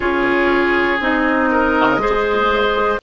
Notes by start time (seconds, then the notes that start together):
0.00 C#4 F4 G#4 C#5
1.00 C4 D#4 D#5
1.51 A#4
1.97 G#3 G#4 C5